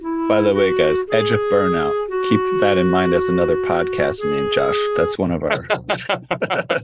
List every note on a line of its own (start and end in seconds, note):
0.00 0.51 E4
0.51 1.03 F#4
1.07 2.08 G#4
2.08 4.15 F#4
4.18 5.15 G#4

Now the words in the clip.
By the way, guys, edge of burnout keep that in mind as another podcast name, Josh. That's one of our.